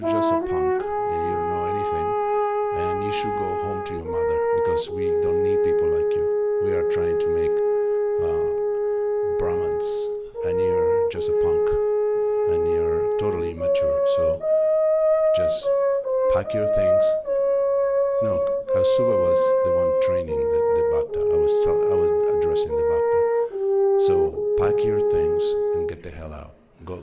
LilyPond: \new Staff \with { instrumentName = "horn" } { \time 4/4 \tempo 4 = 74 e'8 fis'8 gis'2.~ | gis'4 ais'4 gis'2~ | gis'1~ | gis'8. ais'4 gis'2~ gis'16~ |
gis'8. cis''4 dis''4. cis''8 c''16~ | c''16 dis''4 cis''4.~ cis''16 c''4~ | c''4 ais'4 gis'2 | ais'4 g'4 gis'2 | }